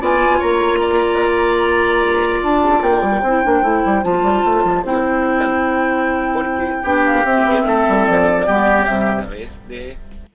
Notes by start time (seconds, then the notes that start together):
0.00 B3 F4 D5 G#5
0.38 A#3 C#5 A#5
0.80 D5
2.43 D4 A5
2.82 A#3 G5
3.01 G3
3.20 C4 C5
3.27 E4
3.44 A#3 D4
3.61 A3 E4
3.85 G3
4.02 F3 F4 A5
4.22 G3
4.44 A3
4.63 F3
4.83 C4 E4 G5
6.81 B3 D4 G4
7.05 F5
7.24 C4 E5
7.44 B3
7.65 A3 A4
7.87 G3
8.05 F3 D5
8.46 G3 B3 G4
8.85 C3 G3 E5